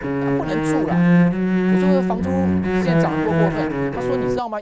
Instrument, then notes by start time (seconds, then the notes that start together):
cello
0.02 C#3
0.42 D#3
0.90 F3
1.31 F#3
2.20 F#2
2.64 F#3
2.85 E3
3.07 D#3
3.29 E3
3.51 D#3
3.70 C#3
3.95 B2